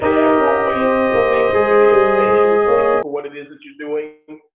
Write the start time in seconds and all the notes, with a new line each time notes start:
0.00 D#4 G4 A#4 D#5
0.38 C#4
0.74 C4 C5
1.13 A#3
1.53 G#3 G#4
1.91 G3
2.28 G#3
2.64 A#3 C#5